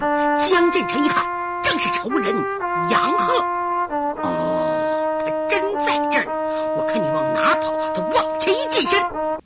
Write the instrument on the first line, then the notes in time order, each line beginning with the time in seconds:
trombone
0.00 D4
0.50 F4
2.10 G4
2.60 F4
3.89 D4
4.16 D#4
5.72 D4
6.26 D#4
8.84 F4
9.13 D#4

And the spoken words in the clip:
江建成一看，正是仇人杨鹤。哦，他真在这儿呢！我看你往哪跑？他往前一近身，